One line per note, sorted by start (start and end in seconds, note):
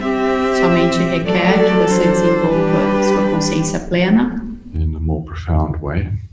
0.00 1.25 C4
0.00 1.24 C4
0.00 1.26 G4
0.00 1.25 E5
1.24 2.49 F#3
1.24 1.87 A3
1.24 2.51 A4
1.24 1.87 D5
1.88 3.76 D4
1.88 2.50 C5
2.49 3.74 G3
2.49 3.76 G4
2.49 3.75 B4